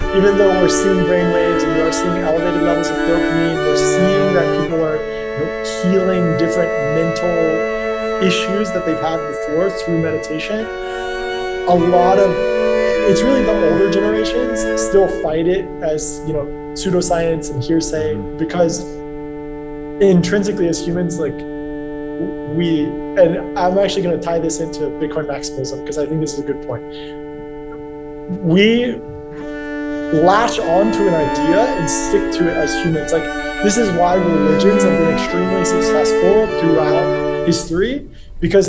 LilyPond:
<<
  \new Staff \with { instrumentName = "violin" } { \time 4/4 \tempo 4 = 51 d''4 e''4 fis''2 | e''1~ | e''4 fis''4 d''2 | cis''4 fis''2.~ |
fis''1~ | fis''1~ | fis''2 a''4. g''8 | fis''4 e''2 d''4 | }
  \new Staff \with { instrumentName = "violin" } { \time 4/4 a'2. d''4 | cis''1~ | cis''2 b'2 | a'1~ |
a'1~ | a'1~ | a'1~ | a'4 b'4 a'2 | }
  \new Staff \with { instrumentName = "viola" } { \time 4/4 fis'4 e'4 d'8 e'8 fis'8 g'8 | a'1~ | a'4 fis'2 e'4~ | e'4 d'2.~ |
d'1~ | d'1~ | d'2 e'8 d'8 e'4 | d'4. cis'16 b16 cis'4 fis'4 | }
  \new Staff \with { instrumentName = "cello" } { \time 4/4 d'4 cis'4 d'4 d4 | a1~ | a4 ais4 b8 a8 gis4 | a4 d2.~ |
d1~ | d1~ | d4 d'4 cis'2 | d'4 g4 a4 d4 | }
>>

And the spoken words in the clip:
even though we're seeing brain waves and you are seeing elevated levels of dopamine, we're seeing that people are, you know, healing different mental issues that they've had before through meditation. A lot of it's really the older generations still fight it as, you know, pseudoscience and hearsay Mhm. because intrinsically as humans, like we and I'm actually going to tie this into Bitcoin maximalism because I think this is a good point. We latch onto an idea and stick to it as humans. Like this is why religions have been extremely successful throughout history because